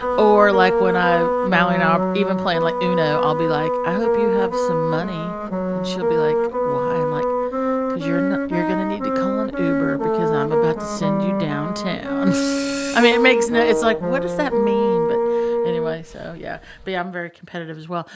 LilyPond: \new Staff \with { instrumentName = "bassoon" } { \time 4/4 \tempo 4 = 120 b4 ais4 b4 fis4~ | fis4 b2. | ais4 b4 gis4 fis4 | ais4 b2 c'4 |
cis'4 dis'4 c'4 cis'4 | a4 ais8 gis8 g4 gis4 | cis'2 ais4 dis4 | f4 ais2. | }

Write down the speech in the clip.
or like when I Mallory and I are even playing like Uno, I'll be like, I hope you have some money, and she'll be like, Why? I'm like, Because you're not, you're gonna need to call an Uber because I'm about to send you downtown. I mean, it makes no. It's like, what does that mean? But anyway, so yeah. But yeah, I'm very competitive as well.